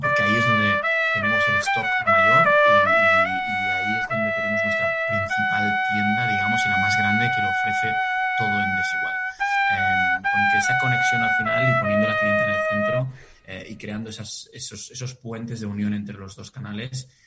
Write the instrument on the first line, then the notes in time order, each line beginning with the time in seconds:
trumpet
0.02 D5
0.82 E5
1.22 D5
1.65 G5
1.83 F#5
2.06 E5
2.45 D5
2.86 E5
3.25 F#5
4.09 E5
5.29 F#5
9.39 G5
9.77 F#5
10.23 G5
10.63 F#5
11.45 E5
11.83 D#5